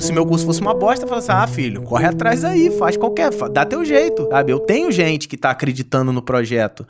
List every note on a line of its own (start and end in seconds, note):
0.00 0.61 E3
0.64 1.28 B3
1.28 1.92 B2
1.94 2.58 E3
2.58 3.87 G#3
3.87 5.16 A3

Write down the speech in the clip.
Se meu curso fosse uma bosta, eu falasse, ah, filho, corre atrás aí, faz qualquer, dá teu jeito, sabe? Eu tenho gente que tá acreditando no projeto.